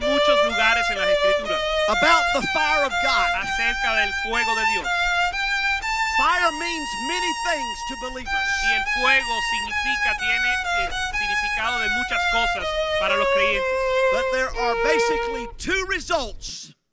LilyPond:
\new Staff \with { instrumentName = "violin" } { \time 4/4 \tempo 4 = 124 d''4 f''4 d''4 dis''4 | f''4 g''4 f''4 g''4~ | g''4 a''4 f''4 g''4 | a''4 ais''2.~ |
ais''4 g''4~ g''16 gis''8. ais''4 | gis''4 fis''4 f''8 fis''8 gis''4 | fis''4 f''4 dis''4 cis''4 | c''2 ais'2 | }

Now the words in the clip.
muchos lugares en las escrituras about the fire of God. acerca del fuego de Dios. Fire means many things to believers. Y el fuego significa, tiene eh, significado de muchas cosas para los creyentes. But there are basically two results